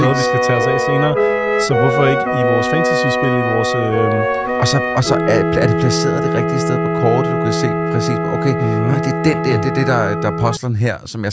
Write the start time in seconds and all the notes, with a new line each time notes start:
0.00 B3 F#4 B4 D#5
0.58 A#3
1.13 G#3 G#4 E5
1.69 A#3 F#4 C#5 F#5
2.23 B3 B4 D#5
3.91 A#3 C#5
4.45 B3 B4 D#5
5.01 E3 G#4 E5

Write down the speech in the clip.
af noget, vi skal tage os af senere. Så hvorfor ikke i vores fantasy-spil, i vores... Øh... Og så, og så er, er det placeret det rigtige sted på kortet, du kan se præcis, okay, mm. nej, det er den der, det er det, der, der er postlen her, som jeg